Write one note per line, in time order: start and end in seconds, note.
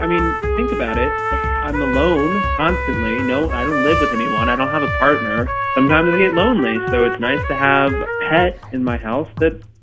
0.00 0.42 A4
0.42 0.85 G#4
0.86 1.73 A4
1.73 2.15 B4
2.15 2.58 C#5
2.58 3.46 B4
3.48 3.70 C#5
3.70 4.13 D5
4.13 4.57 C#5
4.57 5.45 D5
5.46 5.88 C#5
5.88 6.32 B4
6.32 6.54 A4
6.57 6.74 G4
6.74 7.18 F#4
7.21 7.43 B4
7.43 7.65 C#5
7.65 7.86 F#4
7.86 8.05 G#4
8.05 8.49 A#4